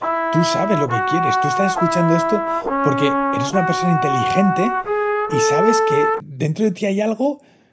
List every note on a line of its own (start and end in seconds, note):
0.02 0.89 E4
0.89 1.76 F#4
1.76 2.65 E4
2.68 3.52 C#4
3.52 4.84 F#4
4.85 5.29 G#4
5.29 6.18 A4